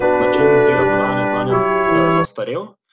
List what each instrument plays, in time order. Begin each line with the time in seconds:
0.00 tuba B3, trombone D4, horn F#4, trumpet B4
0.37 tuba A3
0.76 tuba G3, horn G4
1.49 tuba F#3, trombone E4, trumpet C#5
1.88 tuba E3